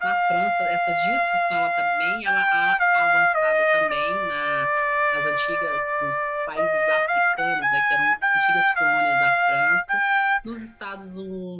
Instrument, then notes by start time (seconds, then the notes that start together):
trumpet
0.00 F5
2.24 G5
2.79 F5
3.34 D#5
3.89 D5
6.56 D#5
7.07 F5
7.37 F#5
7.61 G#5
8.21 G5
8.76 F5
9.88 G5